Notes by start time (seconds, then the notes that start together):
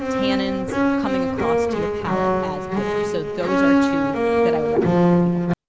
0.00 C4
0.71 C#4
1.04 C4
1.40 A#3
1.72 G#3
2.07 F#3
2.75 G#3
3.46 C#4
4.14 A#3
4.84 F3